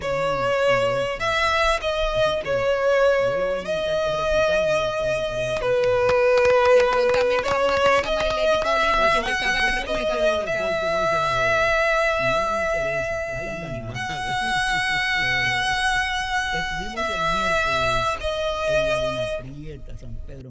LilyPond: \new Staff \with { instrumentName = "violin" } { \time 4/4 \tempo 4 = 99 cis''2 e''4 dis''4 | cis''2 dis''2~ | dis''4~ dis''16 b'2~ b'8.~ | b'16 cis''4 dis''4 e''4 fis''8.~ |
fis''16 dis''4 e''2~ e''8.~ | e''2. fis''4~ | fis''1 | e''2 dis''2 | }